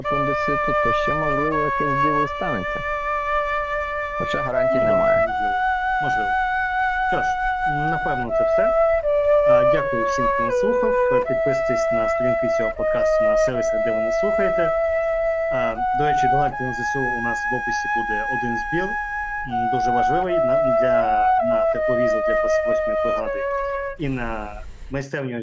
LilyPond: \new Staff \with { instrumentName = "flute" } { \time 4/4 \tempo 4 = 80 d''2 cis''4 d''4~ | d''2 e''4 fis''4~ | fis''2. e''4 | d''4 cis''4 b'4 e''4~ |
e''4 dis''4 e''2~ | e''4 fis''4 gis''2~ | gis''2 fis''4 e''4 | fis''8 e''8 dis''2 cis''4 | }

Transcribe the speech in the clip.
апендициту, то ще, можливо, якесь диво і станеться. Хоча гарантій Ну, немає. Можливо. Можливо. Що ж, напевно, це все. Дякую всім, хто нас слухав. Підписуйтесь на сторінки цього подкасту на сервісах, де ви нас слухаєте. До речі, донатьте на ЗСУ у нас в описі буде один збір, дуже важливий для, на тепловізор для 28-ї бригади і на майстерню